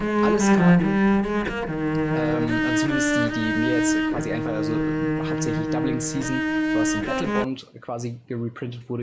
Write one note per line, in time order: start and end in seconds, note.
0.00 0.40 G#3
0.40 0.58 G3
0.58 0.79 F3
0.83 1.24 G3
1.24 1.45 G#3
1.48 1.67 A#3
1.67 2.48 D#3
2.48 2.89 D#4
2.89 3.29 D4
3.29 4.12 D#4
4.17 6.21 D#3
6.21 7.03 D#4
7.06 7.24 C4
7.24 7.44 G#3